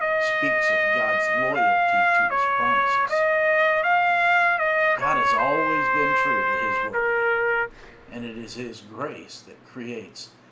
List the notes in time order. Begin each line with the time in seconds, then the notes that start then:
0.00 D#5
1.55 F5
2.30 C#5
3.09 D#5
3.83 F5
4.58 D#5
5.00 C#5
5.38 C5
6.93 A#4